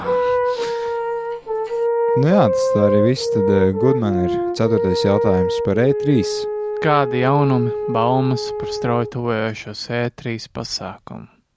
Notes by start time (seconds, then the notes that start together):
0.04 B4
0.56 A#4
1.46 A4
1.69 A#4
2.28 C5
3.17 A#4
3.73 A4
4.01 F4
4.57 A#4
5.70 G#4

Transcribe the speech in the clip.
Nu jā, tas tā arī viss. Tad uh, Goodman ir ceturtais jautājums par E E3. Kādi jaunumi, baumas par strauji tuvojošos E3 pasākumu?